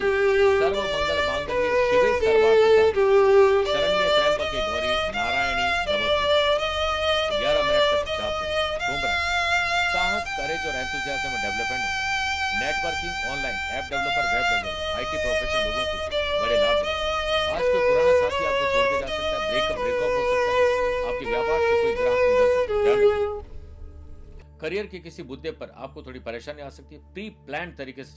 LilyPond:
\new Staff \with { instrumentName = "violin" } { \time 4/4 \tempo 4 = 82 g'4 d''4 b'4 a'4 | g'4 d''4 dis''4 f''4 | d''4 dis''4 d''4 dis''4 | f''2 g''2~ |
g''2. f''4 | dis''2 d''4 dis''4 | b'4 cis''4 dis''4 b'4~ | b'4 ais'4 b'4 gis'4 | }